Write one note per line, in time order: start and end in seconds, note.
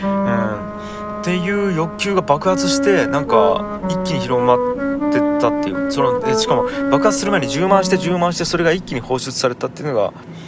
0.00 0.49 G3
0.50 2.44 G#3
2.44 3.26 C#4
3.26 3.51 A3
3.55 3.79 G#3
3.80 4.27 F#3
4.27 4.74 B3
4.74 4.98 C#4
4.98 5.71 D4
5.71 5.95 C#4
5.96 6.20 B3
6.20 6.44 A3
6.44 6.68 B3
6.71 7.19 C#4
7.19 7.67 C#3
7.67 8.16 F#3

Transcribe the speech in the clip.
うん、っていう欲求が爆発してなんか一気に広まってったっていう。そのしかも爆発する前に充満して充満してそれが一気に放出されたっていうのが、